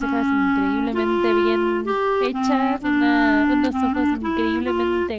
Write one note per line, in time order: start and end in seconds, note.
0.00 0.92 C#4
0.92 1.84 F4
1.84 2.31 G4
2.31 2.78 C4
2.81 3.71 D4
3.71 3.93 C4
3.93 4.16 D4
4.21 4.63 E4
4.63 5.10 F4